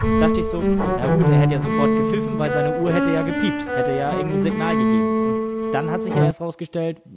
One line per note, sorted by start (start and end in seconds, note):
0.01 0.59 A3
0.59 0.80 G3
0.83 1.04 F#3
1.06 1.21 E3
1.21 1.62 D3
1.63 2.44 A3
2.46 2.87 B3
2.90 3.29 C#4
3.29 3.67 D4
3.67 4.07 B3
4.08 4.29 F#3
4.29 4.49 G3
4.49 6.12 A3
6.13 6.31 D3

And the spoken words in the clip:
dachte ich so, na gut, er hätte ja sofort gepfiffen, weil seine Uhr hätte ja gepiept, hätte ja irgendwie ein Signal gegeben. Und dann hat sich ja erst rausgestellt,